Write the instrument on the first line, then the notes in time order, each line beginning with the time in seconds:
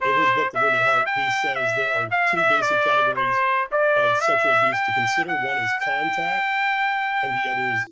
trumpet
0.00 C5
0.54 E5
1.06 G5
1.55 E5
2.11 F5
2.36 E5
2.61 D5
3.16 C5
3.71 D5
4.21 E5
4.72 G5
5.27 F#5
5.80 G5